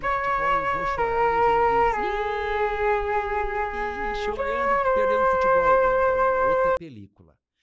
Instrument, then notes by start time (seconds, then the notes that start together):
flute
0.02 C#5
0.97 A#4
1.92 G#4
4.37 C#5
4.84 C5